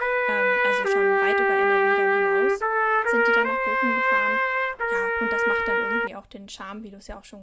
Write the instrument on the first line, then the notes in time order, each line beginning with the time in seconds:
trumpet
0.00 B4
0.84 G4
2.60 A4
3.05 A#4
3.44 C5
4.79 A#4